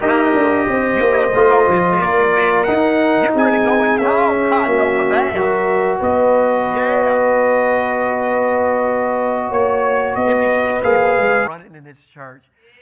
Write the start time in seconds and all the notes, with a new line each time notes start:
0.00 D#4 G4 A#4 D#5
0.33 D4
0.67 C4 C5
0.99 A#3
1.34 A3 F4
1.67 F3
1.98 A#3 A#4 D5
2.63 D#4 F#5
3.33 C4 G#4 G#5
3.98 C#4 E5
4.65 A#3 F#4
5.33 F#3 F#4 A#4
5.99 B3 B4 D#5
9.48 A#3 C#5
10.15 B3 B4 D#5
10.83 A#3 G#4 F5
11.17 G#3